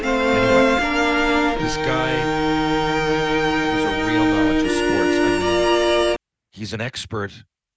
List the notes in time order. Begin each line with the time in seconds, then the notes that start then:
0.00 A3 C4 C5 F5
0.78 A#3 D4 A#4
1.55 D#3 D#4 G5
3.89 D#4
4.63 D4 F4 A#5
5.40 A#3 D5